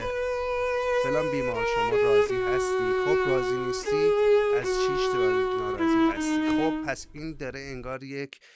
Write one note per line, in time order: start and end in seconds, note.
0.00 1.53 B4
1.53 1.91 A#4
1.91 2.29 G#4
2.29 3.83 F#4
3.85 4.62 G#4
4.63 5.78 F#4
5.78 6.14 E4
6.14 6.91 D#4